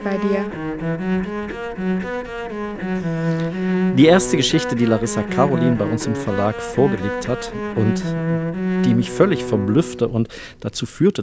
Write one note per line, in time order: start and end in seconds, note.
0.00 0.50 G#3
0.54 0.79 D#3
0.80 0.99 E3
0.99 1.24 F#3
1.24 1.49 G#3
1.51 1.76 A#3
1.76 2.01 F#3
2.02 2.25 B3
2.25 2.50 A#3
2.50 2.75 G#3
2.81 3.01 F#3
3.01 3.51 E3
3.51 3.98 F#3
3.98 4.48 B2
4.52 4.77 B3
4.78 5.03 A#3
5.04 5.28 G#3
5.28 5.51 F#3
5.51 5.76 E3
5.76 6.01 D#3
6.03 6.27 C#3
6.27 6.49 B3
6.49 6.74 A#3
6.76 6.99 G3
6.99 7.24 B3
7.27 7.51 A#3
7.51 7.75 G#3
7.75 8.00 F#3
8.03 8.53 E3
8.53 9.03 F#3
9.03 10.03 B2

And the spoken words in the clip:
bei dir. Die erste Geschichte, die Larissa Caroline bei uns im Verlag vorgelegt hat und die mich völlig verblüffte und dazu führte,